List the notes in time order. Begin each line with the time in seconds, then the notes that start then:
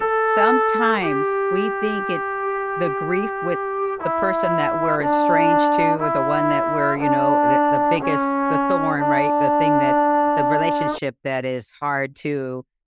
0.00 A4
1.01 G4
4.00 E4
5.00 D4
5.98 E4
7.00 D4
8.00 C#4
8.98 D4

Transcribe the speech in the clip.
sometimes we think it's the grief with the person that we're estranged to, or the one that we're you know the, the biggest the thorn, right? The thing that the relationship that is hard to